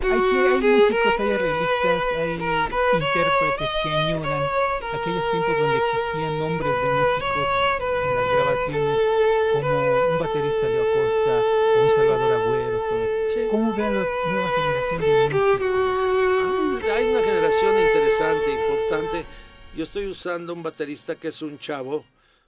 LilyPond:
\new Staff \with { instrumentName = "violin" } { \time 4/4 \tempo 4 = 100 fis'4 gis'8 ais'8 b'2 | ais'8 b'8 cis''4 dis''4 cis''4 | ais'2. b'4 | cis''4 b'4. a'4. |
b'4 a'2.~ | a'2. b'4~ | b'4 a'8 g'8 fis'2 | a'1 | }